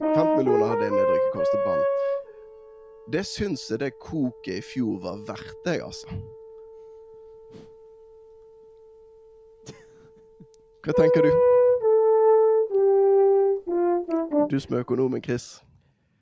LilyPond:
\new Staff \with { instrumentName = "horn" } { \time 4/4 \tempo 4 = 132 dis'4 gis'8 ais'8 c''4 cis''4~ | cis''4 a'2.~ | a'1~ | a'1~ |
a'1~ | a'1 | b'2 a'2 | g'2 f'4 e'8 d'8 | }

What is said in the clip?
15 millioner hadde nedrykket kostet Brann. Det syns jeg det koket i fjor var verdt, jeg, altså. Hva tenker du? Du som er økonomen, Chris.